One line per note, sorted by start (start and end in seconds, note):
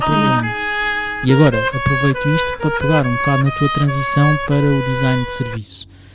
0.00 0.42 D#4
0.42 1.28 G#4
1.28 1.50 A#4
1.51 1.71 C5
1.71 2.14 C#5
2.14 2.57 B4
2.59 2.80 A#4
2.80 3.02 B4
3.03 3.44 C#5
3.44 3.86 D#5
3.86 4.50 C#5
4.50 5.57 B4